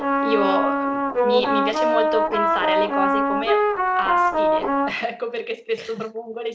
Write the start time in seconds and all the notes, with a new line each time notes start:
0.00 C#4
1.14 B3
1.44 C#4
1.73 D#4
2.32 E4
2.61 D#4
2.88 C#4
3.46 G#4
3.76 F#4
4.06 F4
4.33 D#4
4.65 C#4